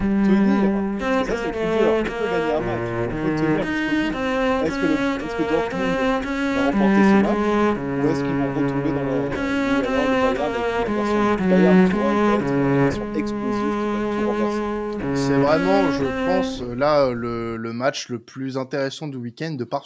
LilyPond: \new Staff \with { instrumentName = "cello" } { \time 4/4 \tempo 4 = 116 g2 c'8 ais8 a4 | ais4 ais,4 dis4 dis'4 | c'4 cis'4 ais4 c'4 | cis'4 g4 gis4 cis4~ |
cis2 cis'4 c'4 | ais4 gis4 fis4 gis4 | cis4 gis2.~ | gis4 cis4 cis'4 c'4 | }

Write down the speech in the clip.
tenir? Parce que ça, c'est le plus dur. Tu peux gagner un match, mais il faut tenir jusqu'au bout. Est-ce que, le, est-ce que Dortmund va remporter ce match? Ou est-ce qu'ils vont retomber dans leur. Ou alors le Bayern, avec la version Bayern Tourelle, va être euh, la version explosive qui va tout renverser? C'est vraiment, je pense, là, le, le, match le plus intéressant du week-end de par